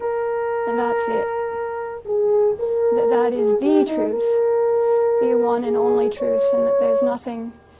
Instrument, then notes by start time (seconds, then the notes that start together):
horn
0.00 A#4
2.05 G#4
2.58 A#4
3.35 G#4
3.62 G4
3.86 D#4
4.10 A#4
5.62 G#4
6.17 C#5